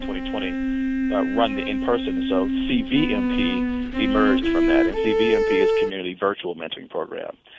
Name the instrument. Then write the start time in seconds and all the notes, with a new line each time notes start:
viola
0.00 C4
2.93 B3
3.93 C4
4.43 E4
4.93 A4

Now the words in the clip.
2020 uh, run the in person. So CVMP emerged from that, and CVMP is Community Virtual Mentoring Program.